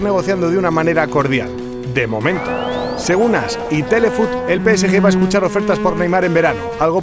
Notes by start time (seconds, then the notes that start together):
0.00 B2
2.27 B3
3.06 A#3
3.80 B3
4.57 F#3
5.32 G#3
6.08 A#3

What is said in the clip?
negociando de una manera cordial. De momento. Según AS y Telefoot, el PSG va a escuchar ofertas por Neymar en verano, algo